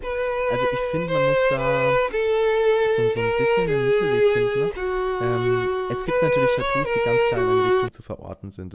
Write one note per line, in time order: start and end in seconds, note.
0.03 1.07 B4
1.07 1.58 C5
1.58 2.10 B4
2.11 3.15 A4
3.15 3.67 A#4
3.67 4.72 G#4
4.75 6.07 F#4
6.07 6.59 B4
6.59 6.84 C#5
6.84 7.36 A#4
7.36 7.88 F#4